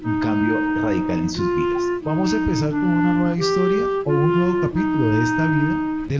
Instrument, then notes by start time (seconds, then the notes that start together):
clarinet
0.00 D#4
1.34 F4
2.01 D#4
2.68 D4
3.38 G4
4.05 F4
4.71 D#4